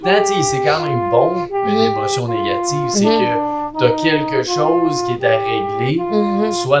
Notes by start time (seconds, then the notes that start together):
0.02 G4
0.73 F4
1.48 G4
2.22 F4
3.00 D4
3.72 D#4
4.44 F4
5.18 G4
5.93 F4